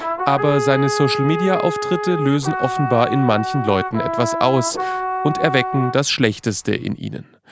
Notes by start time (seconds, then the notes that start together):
0.00 E4
0.18 F#4
0.37 G#4
2.43 F#4
3.93 E4
4.76 F#4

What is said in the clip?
Aber seine Social-Media-Auftritte lösen offenbar in manchen Leuten etwas aus und erwecken das Schlechteste in ihnen.